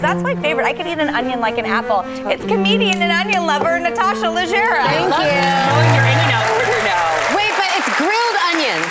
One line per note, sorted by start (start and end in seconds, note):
0.00 0.40 F3
0.40 0.77 A#3
0.77 0.97 D#4
0.98 1.19 D4
1.21 1.41 C4
1.41 1.61 A#3
1.62 1.80 A3
1.80 1.99 B3
1.99 2.40 C4
2.42 3.63 G3
3.63 3.83 C4
3.83 4.02 A#3
4.02 4.42 A3
4.43 4.84 A#3
4.86 5.26 D#3
5.27 5.67 F3
5.67 6.48 A#2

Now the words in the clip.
That's my favorite. I could eat an onion like an apple. It's comedian and onion lover Natasha Leggero. Thank Love you. Knowing your In-N-Out order now. Wait, but it's grilled onions.